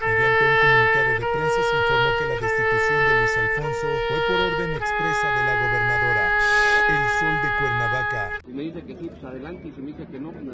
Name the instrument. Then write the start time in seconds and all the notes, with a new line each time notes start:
oboe
0.00 A4
1.21 A#4
2.41 A4
3.62 A#4
4.80 G#4